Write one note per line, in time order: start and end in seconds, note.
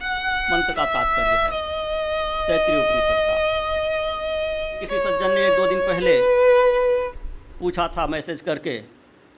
0.00 0.75 F#5
0.75 1.50 E5
1.50 4.88 D#5
4.88 6.01 C#5
6.01 7.13 B4